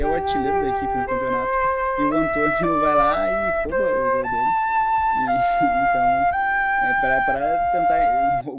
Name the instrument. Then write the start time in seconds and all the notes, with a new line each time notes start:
flute
0.02 G4
1.07 C5
2.11 E5
2.62 D5
3.12 E5
3.70 C5
4.23 A5
5.27 F5
6.31 G5
7.38 F5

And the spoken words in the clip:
é o artilheiro da equipe no campeonato, e o Antônio vai lá e rouba o gol dele. E então, é, para tentar. O